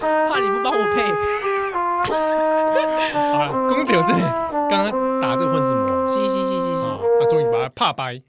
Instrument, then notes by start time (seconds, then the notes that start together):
trombone
0.01 D#4
0.33 G4
0.71 G#4
1.41 G4
1.73 F4
2.10 D#4
3.11 D4
3.51 C4
3.86 F4
4.20 E4
4.51 D4
4.89 C4
6.98 A#3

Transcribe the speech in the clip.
怕你不帮我配。好了，公牛这里刚刚打这个混世魔王，是是是是是啊啊，终于把他怕掰。